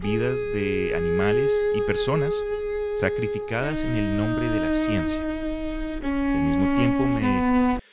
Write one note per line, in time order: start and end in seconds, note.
0.02 3.61 G#4
3.61 6.01 D#4
6.02 7.21 C#4
7.21 7.79 B3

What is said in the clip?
vidas de animales y personas sacrificadas en el nombre de la ciencia. Y al mismo tiempo me,